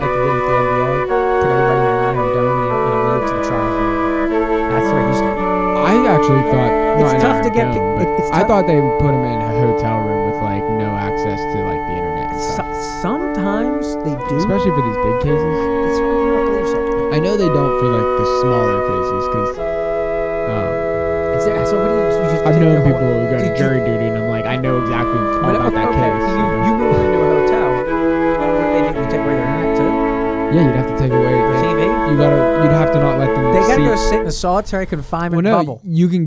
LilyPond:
<<
  \new Staff \with { instrumentName = "flute" } { \time 4/4 \tempo 4 = 56 d''4 fis''4 d''2 | cis''4 d''4 e''4 fis''4~ | fis''1~ | fis''1~ |
fis''16 dis''2 e''4.~ e''16~ | e''2. d''4 | cis''4 b'2 a'4~ | a'4 cis''4 e''4 cis''4 | }
  \new Staff \with { instrumentName = "flute" } { \time 4/4 b'4 cis''4 b'2 | a'1~ | a'1~ | a'4~ a'16 b'4 cis''4.~ cis''16~ |
cis''16 b'2.~ b'8.~ | b'1 | a'2 gis'4 e'4~ | e'4 a'4 b'4 a'4 | }
  \new Staff \with { instrumentName = "viola" } { \time 4/4 fis'2. e'4~ | e'4 d'4. cis'8 d'4~ | d'1~ | d'2~ d'16 cis'4.~ cis'16~ |
cis'16 fis'2 gis'4.~ gis'16~ | gis'2. e'4~ | e'4 fis'4 e'8 d'8 cis'4~ | cis'4 e'2. | }
  \new Staff \with { instrumentName = "bassoon" } { \time 4/4 b4 ais4 b8 a8 gis4 | a8 g8 fis8 d8 a4 d4~ | d1~ | d16 d'4 b4 ais4.~ ais16~ |
ais16 b2 e4.~ e16~ | e2. gis4 | a4 d4 e4 a,4~ | a,4 a4 gis4 a4 | }
>>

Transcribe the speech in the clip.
like they did with the NBA. Put everybody in an iron dome, and you don't let them leave till the trial's over. That's the way it used to be. I actually thought not an tough Iron to get pe- Dome, but it's I tough- thought they put him in a hotel room with like no access to like the internet and So, stuff. sometimes they do. Especially for these big cases. I, this one I do not believe so. I know they don't for like the smaller cases because um, And so, so what do you you to I've take known whole- people who go to jury duty, and I'm like, I know exactly all I about that okay, case. You You, know? move them into a hotel. Uh, what do they do? You take away their internet too? Yeah, you'd have to take away Their and TV? You gotta, you'd have to not let them. They got to see- go sit in a solitary confinement Well, no, bubble you can